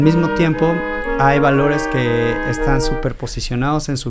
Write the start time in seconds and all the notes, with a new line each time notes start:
0.00 G3 D#4 A#4
0.52 G#3 G#4 B4
1.03 A#3 C#4 C#5
1.32 F4
1.52 D#3 D#4 G4
2.02 G#3 G#4 B4
2.55 D#3 A#4
2.81 G4